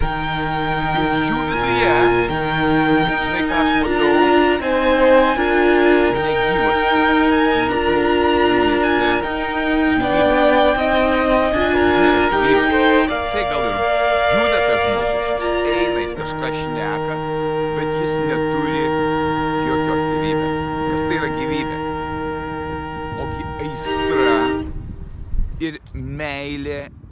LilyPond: <<
  \new Staff \with { instrumentName = "violin" } { \time 4/4 \tempo 4 = 78 g''2 gis''4 g''4~ | g''8 gis''8 ais''4 gis''2 | g''4. gis''8 ais''4. gis''8 | g''2. gis''4 |
g''4 f''2. | ais''4 g''2.~ | g''1~ | g''2. ais''4 | }
  \new Staff \with { instrumentName = "violin" } { \time 4/4 ais'1~ | ais'2 c''4 ais'4~ | ais'1~ | ais'4 d''4 dis''4~ dis''16 ais'8.~ |
ais'8 c''8 d''2.~ | d''4 ais'2.~ | ais'1~ | ais'1 | }
  \new Staff \with { instrumentName = "viola" } { \time 4/4 dis'2 f'4 dis'4~ | dis'4 f'4 dis'4 f'4 | dis'2 f'2 | dis'4 d'4 dis'4 f'4 |
g'8 a'8 ais'2. | f'4 dis'2.~ | dis'1~ | dis'2. g'4 | }
  \new Staff \with { instrumentName = "cello" } { \time 4/4 dis2 ais,4 dis4 | dis'4 d'4 c'4 d'4 | dis'2 d'2 | dis'4 b4 c'4 d'4 |
dis'4 ais2.~ | ais4 dis2.~ | dis1~ | dis2. dis'4 | }
>>